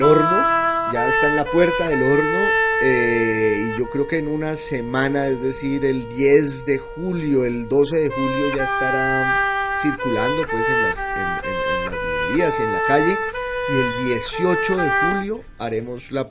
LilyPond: \new Staff \with { instrumentName = "oboe" } { \time 4/4 \tempo 4 = 126 e'2 a'4 b'4 | a'1 | ais'1~ | ais'1~ |
ais'4 c''4 g'2~ | g'4 b'4 a'4 g'4 | c''4 b'4 a'2 | b'2 a'4 g'4 | }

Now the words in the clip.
horno, ya está en la puerta del horno eh, y yo creo que en una semana, es decir, el 10 de julio, el 12 de julio ya estará circulando pues en las, en, en, las librerías y en la calle y el 18 de julio haremos la